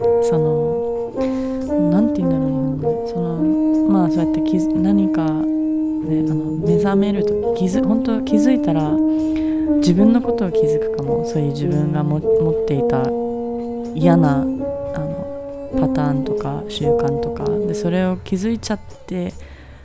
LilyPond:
\new Staff \with { instrumentName = "tuba" } { \time 4/4 \tempo 4 = 107 ais2 c'4 d'4 | c'4 ais4 dis'2~ | dis'2~ dis'8. dis4 gis16~ | gis16 g8 gis8 ais8 c'4 d'4 dis'16~ |
dis'4~ dis'16 d'8 c'8 ais8 a4 ais16~ | ais8. f4 a4 ais4~ ais16~ | ais4 c'4 cis'2 | c'4 gis4 ais4 gis4 | }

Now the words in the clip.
そのなんて言うんだろう日本語で。そのまあそうやって気何かねあの目覚めるとき気づ本当気づいたら自分のことを気づくかもそういう自分が持っていた嫌なあのパターンとか習慣とかでそれを気づいちゃって